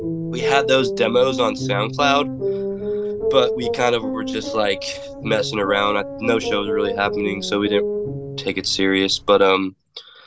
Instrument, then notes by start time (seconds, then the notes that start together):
tuba
0.00 E3
0.39 A3
0.78 G3
1.18 C4
1.58 C3
1.98 C4
2.39 G3
2.79 G#3
3.20 A3
3.62 A#3
4.01 C4
4.42 C#4
5.21 C#3
5.64 C#4
6.22 C4
6.43 A#3
6.65 A3
6.83 A#3
7.04 G#3
7.23 F#3
7.64 G#3
8.05 C#3